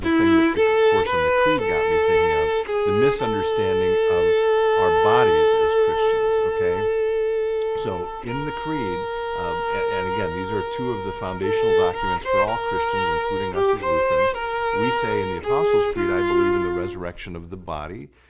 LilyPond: \new Staff \with { instrumentName = "violin" } { \time 4/4 \tempo 4 = 113 e'4 a'4 b'4 a'4~ | a'4 gis'4 a'2~ | a'1~ | a'2.~ a'8 ais'8~ |
ais'1~ | ais'4. a'4 ais'8 c''8 ais'8~ | ais'4. g'8 c''4 ais'4~ | ais'4 gis'4 f'2 | }